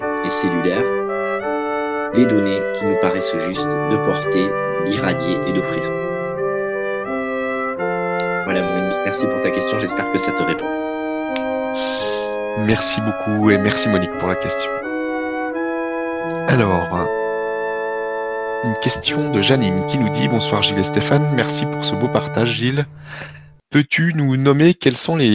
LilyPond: <<
  \new Staff \with { instrumentName = "trumpet" } { \time 4/4 \tempo 4 = 85 d''4. e''8 fis''4 e''4~ | e''4 d''2 e''4~ | e''4 d''4 e''4 f''4 | g''4 dis''4 f''4 g''4~ |
g''4 gis''2 dis''4 | e''4 fis''4 gis''2 | a''2. fis''4~ | fis''1 | }
  \new Staff \with { instrumentName = "horn" } { \time 4/4 a'4 b'8 cis''8 d''2 | cis''4 a'4 b'4 c''4~ | c''4. b'8 c''2 | d''4 c''4 ais'2 |
c''2 e''4 dis''4 | cis''4 b'2. | cis''2. a'4~ | a'1 | }
  \new Staff \with { instrumentName = "trombone" } { \time 4/4 fis'4 g'4 a'4 b'4 | a'8 g'8 fis'4 g'2~ | g'2. a'4 | g'2 f'4 dis'4~ |
dis'2 cis'4 gis'4~ | gis'4 fis'4 e'2~ | e'2. d'4~ | d'1 | }
  \new Staff \with { instrumentName = "tuba" } { \time 4/4 d'4 g4 d'4 g4 | a4 d4 g4 c8 d8 | e8 f8 g4 c'4 f4 | b4 c'4 d'4 dis'4 |
c'4 gis4 cis'4 c'4 | cis'4 dis'4 e'4 e4 | a2. d4~ | d1 | }
>>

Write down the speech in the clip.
et cellulaire les données qui nous paraissent justes de porter, d'irradier et d'offrir. Voilà Monique, merci pour ta question, j'espère que ça te répond. Merci beaucoup et merci Monique pour la question. Alors, une question de Janine qui nous dit Bonsoir Gilles et Stéphane, merci pour ce beau partage Gilles. Peux-tu nous nommer quelles sont